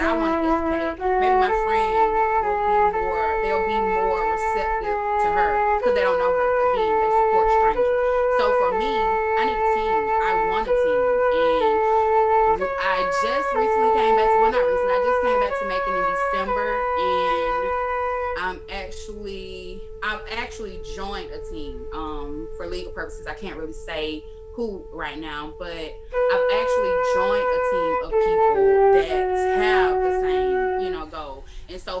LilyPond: \new Staff \with { instrumentName = "flute" } { \time 4/4 \tempo 4 = 62 e'4 fis'8 a'4 gis'8 a'4~ | a'4 gis'4 b'4 a'4 | b'4 a'2 b'4 | a'4 cis''4 a'4 b'4 |
cis''4 b'2 a'4~ | a'1~ | a'2. b'4~ | b'4 a'8 g'8 fis'2 | }